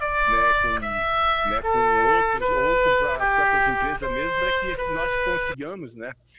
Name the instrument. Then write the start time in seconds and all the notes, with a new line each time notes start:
oboe
0.00 D5
0.81 E5
1.63 A4
2.40 B4
3.18 G4
4.02 C5
4.77 B4